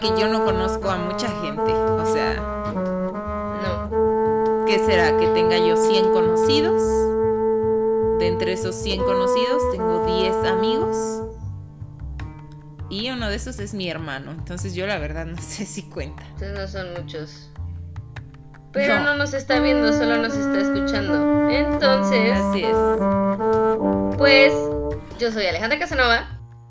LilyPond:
\new Staff \with { instrumentName = "bassoon" } { \time 4/4 \tempo 4 = 77 a4 gis4 a4 gis8 fis8 | gis4 a2.~ | a2.~ a8 b8~ | b8 a2 d4.~ |
d1~ | d1~ | d4 d'4 cis'4 d'4 | g4 a8 g8 a8 g,8 d4 | }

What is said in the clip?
que yo no conozco a mucha gente. O sea, No. ¿qué será? Que tenga yo 100 conocidos. De entre esos 100 conocidos tengo 10 amigos. Y uno de esos es mi hermano. Entonces yo la verdad no sé si cuenta. Entonces no son muchos. Pero No. no. nos está viendo, solo nos está escuchando. Entonces, Así es. pues, yo soy Alejandra Casanova